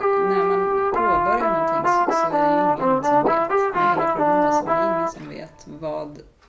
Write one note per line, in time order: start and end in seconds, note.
0.00 0.93 G4
0.95 1.40 F4
1.40 1.84 E4
1.84 2.07 F4
2.09 2.31 E4
2.31 2.78 D4
2.79 3.02 C4
3.02 3.25 D4
3.26 3.50 E4
3.50 3.73 G4
3.73 3.97 F4
3.98 4.17 E4
4.17 4.64 D4
4.66 5.13 E4